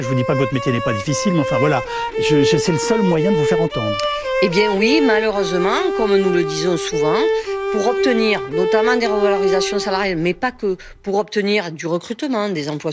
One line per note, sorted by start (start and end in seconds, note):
0.00 0.53 C5
0.53 1.06 C#5
1.06 1.85 C5
1.85 2.12 A#4
2.13 2.65 A4
2.65 3.16 A#4
3.16 3.70 A4
3.70 4.23 D5
4.23 4.49 C5
4.49 4.76 A#4
4.77 5.30 A4
5.33 6.91 G4
6.91 7.44 A4
7.44 8.51 G4
8.51 9.02 A4
9.02 10.08 G4